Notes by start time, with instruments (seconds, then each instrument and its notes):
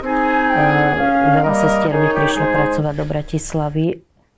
0.00 bassoon C4, clarinet D#4, oboe G#4, flute G#5
0.49 flute G5
0.71 flute F#5
0.95 bassoon C#4, clarinet C#4, flute F5
1.42 bassoon G3, clarinet A#3, oboe A#4, flute D#5
1.88 bassoon D#3, clarinet D#4, oboe G#4, flute C#5
2.14 oboe G4
2.33 bassoon G#3, oboe G#4, flute C5